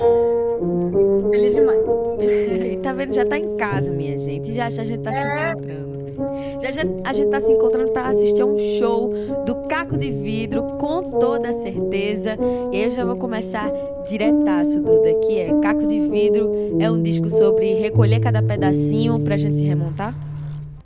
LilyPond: \new Staff \with { instrumentName = "tuba" } { \time 4/4 \tempo 4 = 97 ais4 f8 g8 gis8 a8 ais8 gis8 | fis4 gis4 cis2~ | cis2 cis'4 fis8 gis8 | a4 gis2 cis'4 |
cis4 cis'4 ais4 fis4 | b4 fis4 cis'4 d'4 | a4 d'4 gis4 e4 | a4 a,4 d2 | }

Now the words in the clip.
Oh. Enfim, feliz demais. Perfeito. Tá vendo? Já tá em casa, minha gente. Já já a gente tá é... se encontrando. Já já a gente tá se encontrando para assistir a um show do Caco de Vidro, com toda certeza. E aí eu já vou começar diretaço, Duda, que é Caco de Vidro é um disco sobre recolher cada pedacinho pra gente se remontar?